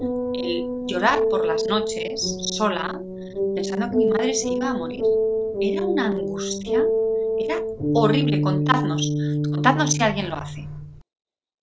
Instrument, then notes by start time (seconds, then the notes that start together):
tuba
0.00 B3
1.11 A3
2.23 F#3
3.34 G3
3.91 A3
4.42 B3
4.98 A3
5.54 G3
6.66 A3
7.79 D3